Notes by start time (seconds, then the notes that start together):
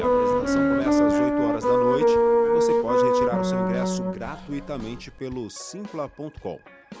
0.00 B3
0.41 C#4
0.83 D4
1.61 B3
1.98 A#3
2.86 B3
3.30 F#3